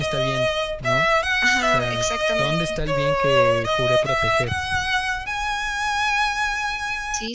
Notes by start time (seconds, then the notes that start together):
0.00 D#5
0.84 E5
1.22 F#5
1.62 E5
1.79 D#5
2.86 C#5
3.64 D#5
4.05 E5
4.47 F#5
5.26 G#5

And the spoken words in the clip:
está bien, ¿no? Ajá, O sea, exactamente. ¿Dónde está el bien que juré proteger? Sí,